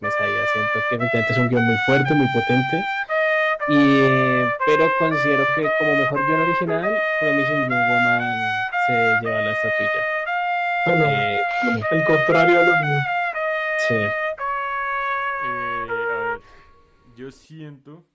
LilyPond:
\new Staff \with { instrumentName = "trumpet" } { \time 4/4 \tempo 4 = 117 d''2 e''4 fis''4 | g''2 dis''4 d''4~ | d''4 c''4 d''4 dis''4 | c''4 gis'16 dis''4.~ dis''16 f''4 |
fis''4 f''4 dis''2 | f''2. dis''4 | f''4 fis''8 f''8 dis''2 | cis''2. ais'4 | }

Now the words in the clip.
Messiah. Siento que efectivamente es un guion muy fuerte, muy potente. Y, pero considero que como mejor guion original, Promising Young Woman se lleva la estatuilla. Bueno, Eh, el contrario a lo mío. sí. Eh, a ver, yo siento,